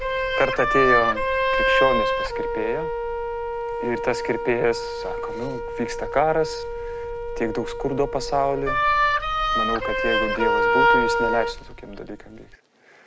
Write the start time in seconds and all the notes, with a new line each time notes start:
0.00 C5
0.57 D5
1.15 C5
2.29 A#4
8.65 D5
9.20 D#5
9.81 C5
10.38 A#4